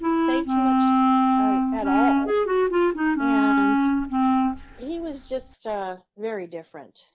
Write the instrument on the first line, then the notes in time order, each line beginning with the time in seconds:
clarinet
0.00 E4
0.44 C4
1.80 C#4
2.25 G#4
2.45 F#4
2.69 F4
2.94 D#4
3.15 C#4
4.08 C4